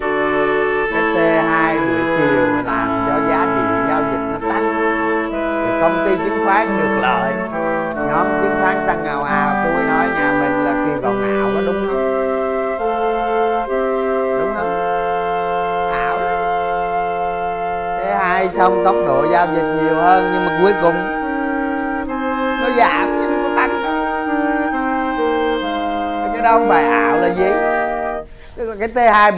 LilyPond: <<
  \new Staff \with { instrumentName = "flute" } { \time 4/4 \tempo 4 = 68 d''4 cis''4 b'4 a'4~ | a'4 cis''4 e''4 cis''4~ | cis''4 d''2.~ | d''4. e''4 f''4 e''8~ |
e''8 f''2.~ f''8~ | f''4 d''4 g''2~ | g''4 gis''2 g''4~ | g''4 f''2 dis''4 | }
  \new Staff \with { instrumentName = "oboe" } { \time 4/4 a'2 gis'4 e'4~ | e'4 a'4 b'4 a'4~ | a'8 g'8 fis'4. g'4.~ | g'8 b'4 c''2~ c''8~ |
c''1~ | c''4 ais'2.~ | ais'4 c''4 ais'2 | c''2 ais'8 gis'8 g'4 | }
  \new Staff \with { instrumentName = "clarinet" } { \time 4/4 fis'4 e'4. d'8 cis'4~ | cis'4 e'2. | a2~ a8 b8 c'8 d'8~ | d'8 g'2 a'4 g'8~ |
g'8 a'2.~ a'8~ | a'4 f'4 dis'2~ | dis'2 f'4 dis'4~ | dis'2 d'4 ais4 | }
  \new Staff \with { instrumentName = "bassoon" } { \time 4/4 d4 a4 e4 a,4~ | a,4 a4 gis4 a8 g8 | fis8 e8 d4. g8 a8 b8~ | b8 g4 c'4 a4 c'8~ |
c'8 f2.~ f8~ | f4 ais4 dis4 dis'4 | cis'4 c'4 d'4 dis'8 d'8 | c'8 ais8 gis4 ais4 dis4 | }
>>